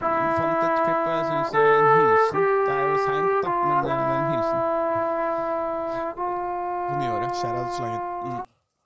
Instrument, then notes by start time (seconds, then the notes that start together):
trombone
0.01 E4
1.53 A4
2.33 G4
3.45 F4
3.86 E4
6.15 F4